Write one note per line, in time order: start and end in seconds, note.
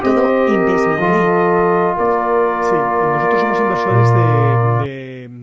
0.00 0.97 C4
0.00 0.97 G4
0.00 0.50 C5
0.00 1.97 D#5
0.50 0.98 A#4
0.97 1.94 F3
0.97 4.86 F4
0.97 1.96 A4
1.96 3.89 A#3
1.96 4.86 A#4
1.96 4.86 D5
3.89 4.86 A#2